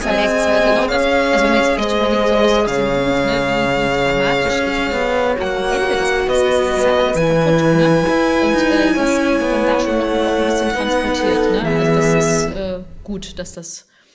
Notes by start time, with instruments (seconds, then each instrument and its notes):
0.00 cello C4, viola G#4, horn D#5, violin G#5
0.87 cello C#4, horn C#5, violin F5
1.77 cello G#3, horn C5, violin D#5
2.66 cello C#3, horn C#5, violin F5
4.48 cello C#4
4.91 cello B3
5.35 cello A#3, viola F#4, violin F#5
6.26 cello B3, horn B4, violin D#5
7.14 cello E3, viola E4, violin G#5
8.08 cello E4
8.52 cello D#4
8.93 cello C#4, horn C#5
9.40 cello B3
9.84 cello A3, violin F#5
10.73 cello B3, viola D#4, horn B4
11.20 horn A4
11.61 cello E3, viola B3, horn G#4, violin E5